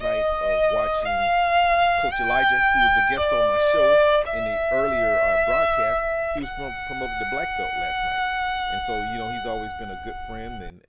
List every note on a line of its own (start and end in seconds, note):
0.00 1.05 D#5
1.05 2.11 F5
2.11 3.17 G5
3.17 4.24 D5
4.26 6.40 E5
6.42 10.70 F#5